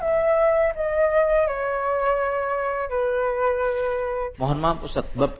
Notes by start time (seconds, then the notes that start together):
0.00 E5
0.75 D#5
1.47 C#5
2.89 B4